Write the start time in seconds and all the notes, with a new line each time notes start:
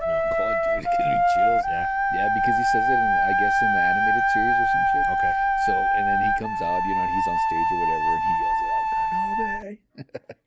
0.00 E5
0.84 F5
1.61 G5
6.41 A5